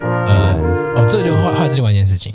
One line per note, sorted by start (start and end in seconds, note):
0.00 0.31 A#2
0.00 0.58 F3
0.00 0.28 D4
0.00 0.57 A#4
0.28 0.58 C3
0.28 0.58 D#4
0.58 0.88 D3
0.58 1.78 A#3
0.58 0.89 F4
0.58 1.19 F4
0.91 1.21 A#2
0.91 1.19 D4
1.19 1.80 D#3
1.19 1.79 D#4
1.19 1.79 G4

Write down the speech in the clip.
呃，哦，这个就后后来是另外一件事情。